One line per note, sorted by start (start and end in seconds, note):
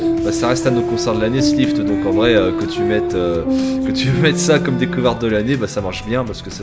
0.00 0.66 E4
0.66 1.35 F4
1.36 2.05 D4
2.05 2.74 E4
2.74 3.43 F4
3.44 4.11 C4
4.11 5.14 F3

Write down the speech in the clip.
Bah, ça reste à nos concerts de l'année, Slift. Donc en vrai, euh, que, tu mettes, euh, que tu mettes ça comme découverte de l'année, bah, ça marche bien parce que c'est